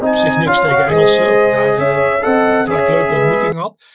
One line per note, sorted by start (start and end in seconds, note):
0.00 0.44 C4
0.00 0.46 D#4
0.00 0.44 D#5
0.00 0.47 G#5
0.45 0.89 C#4
0.45 0.68 F4
0.45 0.89 C#5
0.45 0.90 F5
0.69 0.87 F#4
0.87 1.78 G#3
0.87 2.19 G#4
0.87 1.78 C5
0.87 1.79 D#5
1.78 2.22 C#4
1.78 2.22 C#5
1.78 2.23 E5
2.21 2.68 C4
2.21 2.65 A4
2.21 2.67 D#5
2.21 2.67 F#5
2.66 3.12 C#4
2.66 3.52 G#4
2.66 3.10 C#5
2.66 3.52 E5
3.10 3.52 G#3
3.10 3.52 B4